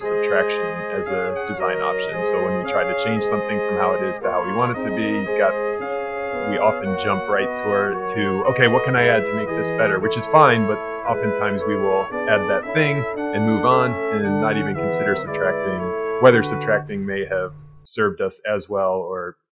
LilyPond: <<
  \new Staff \with { instrumentName = "trumpet" } { \time 4/4 \tempo 4 = 114 dis''2 f''8 fis''8 dis''4~ | dis''4 f''4 dis''2 | cis''4 dis''2 f''4~ | f''4 fis''4 dis''4 cis''4 |
dis''4 e''4 dis''4 cis''4~ | cis''4 b'4 cis''4 d''4 | e''4 fis''4 e''4 fis''4 | e''4 d''4 cis''4 b'4 | }
  \new Staff \with { instrumentName = "horn" } { \time 4/4 c''2 cis''2 | c''4 cis''4 c''2 | ais'4 gis'8 ais'8 c''4 cis''4~ | cis''2 b'4 ais'4 |
b'2. a'4~ | a'4 b'4. a'8 gis'4 | a'1 | gis'8 ais'8 b'4 a'2 | }
  \new Staff \with { instrumentName = "trombone" } { \time 4/4 gis'2. ais'4 | gis'1 | f'4 dis'4 gis'2~ | gis'4 fis'2.~ |
fis'4 e'4 gis'4 e'4~ | e'2. d'4 | e'4 d'4 cis'4 d'8 cis'8 | b4 e'2 fis'4 | }
  \new Staff \with { instrumentName = "tuba" } { \time 4/4 gis2 cis'4 fis4 | gis4 cis'4 gis2 | ais4 c'4 gis4 cis'4 | b4 ais4 b4 fis4 |
b8 a8 gis4 e4 a4~ | a4 gis4 a4 b4 | cis'4 d'4 a4 d4 | e8 fis8 gis4 a4 d4 | }
>>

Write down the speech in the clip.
subtraction as a design option. So when we try to change something from how it is to how we want it to be, you've got we often jump right toward to okay, what can I add to make this better? Which is fine, but oftentimes we will add that thing and move on and not even consider subtracting whether subtracting may have served us as well or